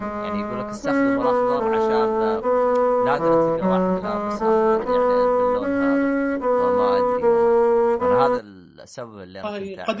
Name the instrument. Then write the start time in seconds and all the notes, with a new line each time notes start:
bassoon
0.00 G#3
0.83 C#4
1.20 B3
1.58 A3
2.42 B3
3.17 E3
3.61 F#3
4.01 G#3
4.38 A3
4.85 B3
5.60 C#4
6.40 B3
7.20 A#3
7.99 B3